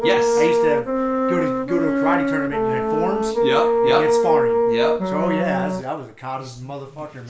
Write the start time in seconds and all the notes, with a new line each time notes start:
0.00 A#3
0.84 C4
1.66 C#4
2.50 A3
3.33 A#3
4.98 F#3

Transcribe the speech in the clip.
Yes. I used to have, go to go to a karate tournament. and You had forms. Yep. and You had sparring. Yep. So yeah, I was, I was a kata's motherfucker, man.